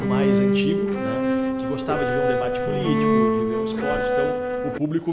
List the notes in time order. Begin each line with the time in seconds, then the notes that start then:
0.00 G3
0.94 C4
1.92 B3
2.84 A3
3.80 B3